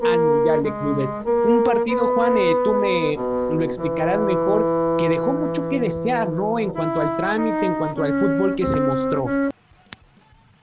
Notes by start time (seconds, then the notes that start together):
0.00 A#3
0.62 G#3
1.24 A#3
1.86 B3
3.14 B2
3.76 E3
6.74 E4
7.35 D#4
7.95 C#4
8.60 C4
9.24 C#4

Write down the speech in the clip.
al Mundial de Clubes. Un partido, Juan, eh, tú me lo explicarás mejor, que dejó mucho que desear, ¿no? En cuanto al trámite, en cuanto al fútbol que se mostró.